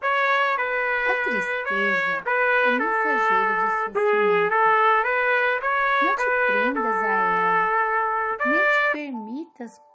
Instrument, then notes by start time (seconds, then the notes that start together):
trumpet
0.02 C#5
0.57 B4
1.65 C#5
2.26 B4
2.79 A4
3.95 G#4
4.50 A4
5.03 B4
5.61 C#5
6.18 B4
6.75 A4
8.39 D5